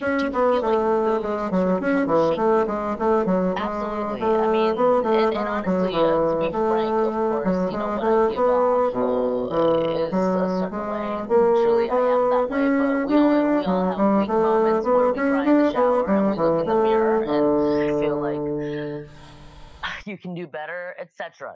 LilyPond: \new Staff \with { instrumentName = "bassoon" } { \time 4/4 \tempo 4 = 101 cis'8 b8 a4 gis8 fis8 cis'8 e8 | a8 gis8 a8 fis8 gis4 a4 | b8 a8 gis8 fis8 e4 a4~ | a8 fis8 gis8 a8 b4 b,4 |
e4 fis4 gis4 ais4 | b4 cis'4 d'4 fis8 g8 | a4 b8 cis'8 d'8 b8 g8 e8 | a4 d2. | }